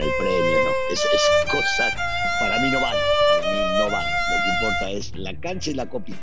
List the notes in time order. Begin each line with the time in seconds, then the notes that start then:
0.01 C5
0.95 D5
1.46 G5
1.97 F5
2.91 D5
3.42 D#5
3.88 F5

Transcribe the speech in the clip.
el premio, no. esas cosas para mí no van, para mí no van. Lo que importa es la cancha y la copita.